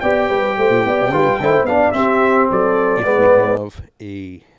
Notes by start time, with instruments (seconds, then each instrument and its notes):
0.00 tuba B3, trombone G4, horn D5, trumpet G5
0.28 tuba G3, horn B4
0.57 tuba A3, horn C5
0.84 tuba B3, horn D5
1.11 tuba G3, trombone F4, horn B4
1.41 tuba A3, trombone E4, horn C5
1.62 tuba B3, trombone D4, trumpet F5
1.69 horn D5
1.91 trombone C4, tuba C4, horn G4, trumpet E5
2.49 tuba F#3, horn A4, trumpet D5
3.03 tuba G#3, trombone B3, horn B4